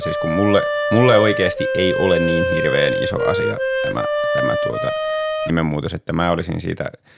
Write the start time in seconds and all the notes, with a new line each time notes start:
0.00 D5
1.55 C5
3.15 A#4
3.55 C5
3.95 D5
4.71 D#5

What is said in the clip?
Siis kun mulle, mulle oikeasti ei ole niin hirveän iso asia tämä, tämä tuota nimenmuutos, että mä olisin siitä